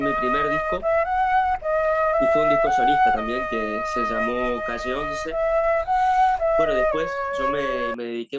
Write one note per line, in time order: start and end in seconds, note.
0.00 0.79 D#5
0.82 1.04 E5
1.04 1.57 F#5
1.61 2.13 D#5
2.13 2.66 E5
2.66 3.16 F#5
3.16 5.28 D#5
5.30 5.84 E5
5.84 6.37 F#5
6.39 6.65 E5
6.65 6.91 D#5
6.91 7.94 C#5